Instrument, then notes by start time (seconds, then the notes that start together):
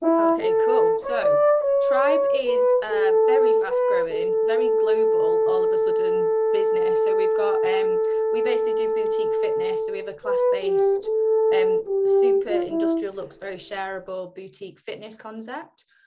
horn
0.01 E4
0.40 A4
1.02 C#5
1.22 D5
1.61 C#5
2.45 B4
2.88 A4
3.67 B4
4.10 A4
10.23 B4
10.60 G4
11.03 A4
11.85 G4
12.48 F4
12.68 E4